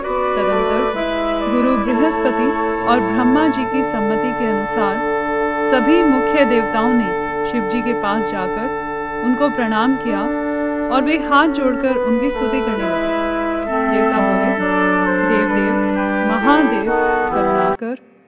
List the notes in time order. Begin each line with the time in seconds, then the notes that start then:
0.00 F#4 B4 D5
0.06 B3
0.49 A3
0.92 G#3 E4 E5
1.40 D5
1.84 A3 A4 C#5
2.78 A2
3.64 D3 D4 F#5
10.05 D4
11.42 C#4
11.85 B3 B4
12.33 A3
12.76 G#3 E4 E5
13.65 A3 C4 A4
14.15 G3
14.56 F#3 D4 D5
15.05 C5
15.47 G3 B4
15.94 G4
16.39 C#3 E4 A4
16.84 D#3 B3 F#4
17.28 E3 E4 G4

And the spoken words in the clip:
तदंतर गुरु बृहस्पति और ब्रह्मा जी की सम्मति के अनुसार सभी मुख्य देवताओं ने शिवजी के पास जाकर उनको प्रणाम किया और वे हाथ जोड़कर उनकी स्तुति करने लगे। देवता बोले देव देव महादेव, करुणाकर,